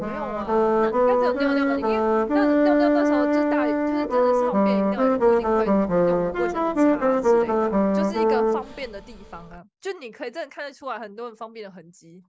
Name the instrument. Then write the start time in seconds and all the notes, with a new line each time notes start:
bassoon
0.00 G#3
0.46 A3
0.91 B3
1.34 C#4
1.81 A3
2.28 D4
4.09 B3
4.52 G3
4.96 C4
5.19 A#3
5.42 A3
5.65 G3
5.88 F3
6.33 F4
6.54 E4
6.75 D4
7.00 C4
7.23 A#3
7.47 A3
7.71 G3
8.13 A3